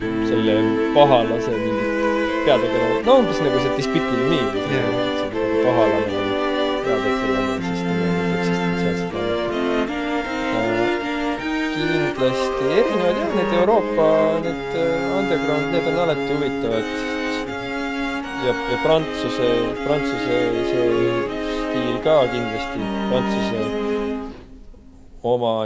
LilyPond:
<<
  \new Staff \with { instrumentName = "violin" } { \time 4/4 \tempo 4 = 79 a'2 b'4 c''4 | d''4 e''4 d''4 c''4 | d''4 e''4 f''2 | d''8 dis''8 f''2 g''4 |
dis''4. cis''8 c''4 f''4~ | f''2 fis''4 f''4 | fis''4 dis''4 f''4 dis''8 cis''8 | dis''4 f''4 dis''2 | }
  \new Staff \with { instrumentName = "violin" } { \time 4/4 e'2 b'4. a'8 | g'2. a'4 | g'2 a'2 | f'4 ais'2. |
c''4. ais'8 gis'2~ | gis'1 | ais'4 gis'2.~ | gis'2 ais'4 gis'4 | }
  \new Staff \with { instrumentName = "viola" } { \time 4/4 c'2 e'2 | d'4 c'4 d'4 e'4 | d'4 c'2. | ais8 c'8 d'8 dis'8 f'8 d'8 dis'8 f'8 |
g'4 gis'4 dis'4 cis'4~ | cis'2 dis'4 cis'4~ | cis'4 dis'4 cis'8 dis'8 f'4 | dis'4 cis'2 c'4 | }
  \new Staff \with { instrumentName = "cello" } { \time 4/4 a,4 a4 gis4 a4 | b4 c'4 b4 a4 | b4 c'4 f2 | ais8 a8 ais8 c'8 d'8 ais8 dis'8 d'8 |
c'8 ais8 gis8 g8 gis4 cis4~ | cis2 c'4 cis'4 | ais4 c'4 cis'2 | c'4 cis'4 g4 gis4 | }
>>